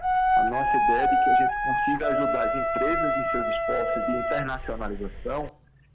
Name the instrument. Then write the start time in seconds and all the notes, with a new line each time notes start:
flute
0.00 F#5
0.51 G#5
0.99 F#5
1.48 G#5
2.01 E5